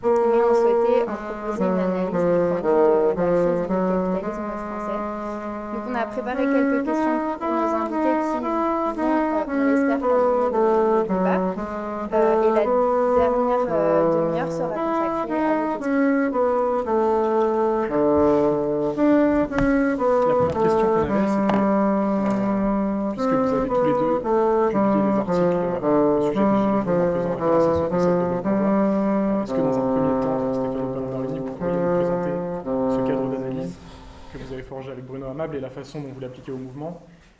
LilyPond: \new Staff \with { instrumentName = "bassoon" } { \time 4/4 \tempo 4 = 57 ais4 gis8 fis8 f8 dis8 f8 fis8 | gis2 cis'8 dis'8 e'8 dis'8 | e'8 dis'8 cis'8 b8 a8 fis8 gis8 a8 | b4 e4 e'8 dis'8 cis'8 b8 |
a4 d4 d'8 cis'8 b8 a8 | g2 c'8 b8 a8 g8 | f8 d8 g8 f8 e8 f8 g4 | c2 f4 c4 | }